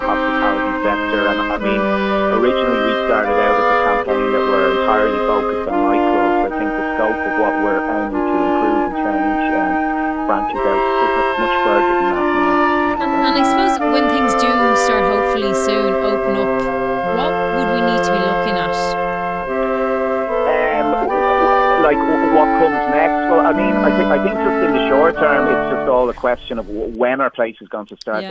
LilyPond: <<
  \new Staff \with { instrumentName = "flute" } { \time 4/4 \tempo 4 = 74 c''2 d''4 dis''4 | f''4 dis''2 f''4 | g''2 gis''4 g''4~ | g''8 gis''8 ais''4 a''4 ais''4 |
a''8 g''8 f''2 e''4~ | e''8 f''2.~ f''8 | e''4. f''8 g''4 a''8 g''8 | fis''4 e''2 d''4 | }
  \new Staff \with { instrumentName = "oboe" } { \time 4/4 g'4 c''4 b'4 c''4 | d''4 c''2 ais'4~ | ais'1~ | ais'4 c''2 d''4 |
e''4 d''2 c''4~ | c''1~ | c''2 d''4 a'4~ | a'4 b'4 a'8 g'8 fis'4 | }
  \new Staff \with { instrumentName = "clarinet" } { \time 4/4 dis'2 g'2 | gis'4 g'4 gis'4 f'4 | dis'2 f'4 dis'4~ | dis'4 g'4 f'2 |
e'4 a'4 g'2~ | g'4 a'2. | g'4 a'4 g'4 e'4 | d'2 cis'4 a4 | }
  \new Staff \with { instrumentName = "bassoon" } { \time 4/4 c'4 gis4 g4 c'4 | b4 c'2 d'4 | dis'2 d'4 dis'4~ | dis'4 e'4 f'4 d'4 |
cis'4 d'8 c'8 b4 c'4 | c4 f2. | c'4 b8 a8 b4 cis'4 | d'4 g4 a4 d4 | }
>>